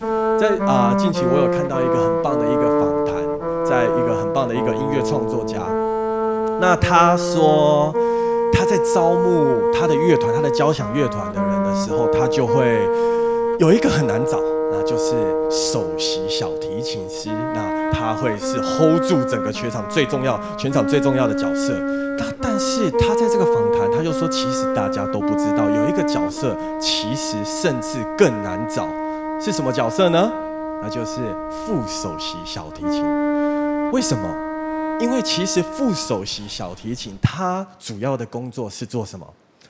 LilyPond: \new Staff \with { instrumentName = "bassoon" } { \time 4/4 \tempo 4 = 53 a8 g8 f8 e8 d4 e4 | a,4 a4 f4 ais4~ | ais4. gis8 g8 dis8 ais4 | dis2.~ dis16 dis'8.~ |
dis'16 c'4 gis4 cis'4. c'16~ | c'16 ais4 c'4 d'4 dis'8.~ | dis'1~ | dis'4 d'4 dis'2 | }